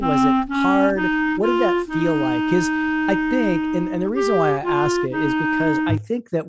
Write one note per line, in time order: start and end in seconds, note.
0.00 0.46 C4
0.47 0.93 C#4
0.94 1.40 D#4
1.40 1.86 F4
1.86 4.13 D#4
4.13 4.59 G4
4.62 5.08 F4
5.09 5.97 D#4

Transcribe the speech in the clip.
Was it hard? What did that feel like? Because I think, and, and the reason why I ask it is because I think that